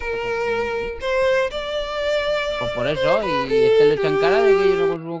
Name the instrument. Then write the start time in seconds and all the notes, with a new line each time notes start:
violin
0.00 A#4
1.01 C5
1.51 D5
2.95 C5
3.21 B4
3.49 A4
3.96 G4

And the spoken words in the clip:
A consumir. Pues por eso, y este lo echan cara de que yo no consumo